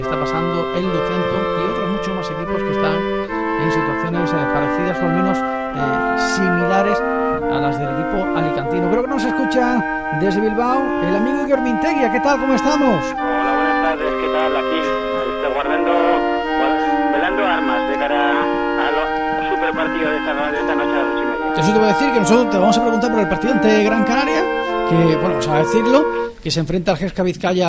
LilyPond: <<
  \new Staff \with { instrumentName = "flute" } { \time 4/4 \tempo 4 = 73 e''4 d''2. | c''4 d''4 e''4 f''4 | d''8 dis''8 f''2 g''4~ | g''4 gis''4 g''4 gis''4 |
g''4 dis''2 f''4 | g''4 gis''2 g''4 | gis''2 g''4 f''4 | g''2 f''8 dis''8 cis''4 | }
  \new Staff \with { instrumentName = "oboe" } { \time 4/4 c''2. b'4 | a'4 g'2 f'4~ | f'4 ais'2.~ | ais'2. c''4 |
d''4 c''2 ais'4~ | ais'4 c''4 ais'2 | c''4 ais'2.~ | ais'4 c''2 ais'4 | }
  \new Staff \with { instrumentName = "clarinet" } { \time 4/4 g'4 a'2 g'4 | e'4 d'4 c'2 | ais8 c'8 d'8 dis'8 f'8 d'8 dis'4~ | dis'4 f'4 dis'2 |
d'4 g'4 gis'4 f'4 | dis'2 f'4 dis'4~ | dis'4 f'4 dis'4 ais4 | dis'2 f'2 | }
  \new Staff \with { instrumentName = "bassoon" } { \time 4/4 c4 f2 g4 | a4 b4 c'4 a4 | ais4. c'8 d'8 ais8 dis'4~ | dis'4 d'4 dis'4 c'4 |
b4 c'2 d'4 | dis'8 d'8 c'4 d'4 dis'4 | c'4 d'4 dis'4 d'4 | dis'8 d'8 c'8 ais8 a4 ais4 | }
>>